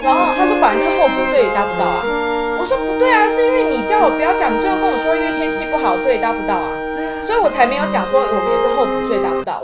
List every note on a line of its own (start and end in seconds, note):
0.00 0.35 C4
0.00 0.34 D#4
0.00 2.04 C5
0.00 0.68 G#5
0.35 0.68 D4
0.35 0.68 F4
0.68 1.03 D#4
0.68 1.00 G4
0.68 1.35 G5
1.00 1.35 C4
1.00 1.34 D#4
1.34 1.69 G#3
1.34 2.01 G#4
1.34 2.69 F5
1.71 2.00 F3
2.00 2.67 A#3
2.00 2.70 D4
2.00 7.44 A#4
2.68 7.40 D#3
2.68 8.09 D#4
2.68 7.41 G5
7.42 7.76 G#3
7.42 9.44 C5
7.42 9.44 D#5
7.76 8.05 G3
8.05 8.39 G#3
8.05 9.09 G#4
8.44 8.77 A#3
8.77 9.44 C4
9.09 9.43 G4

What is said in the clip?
然后他说：“本来就是候补，所以搭不到啊。”我说不对啊，是因为你叫我不要讲，你最后跟我说因为天气不好，所以搭不到啊。对啊，所以我才没有讲说我们也是候补，所以搭不到。